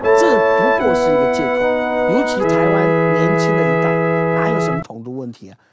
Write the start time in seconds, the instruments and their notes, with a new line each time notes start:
0.00 tuba A3, trombone E4, horn C#5, trumpet A5
0.80 tuba B3, horn B4, trumpet F#5
1.60 trombone D#4
2.39 tuba E3, trombone G#4, trumpet E5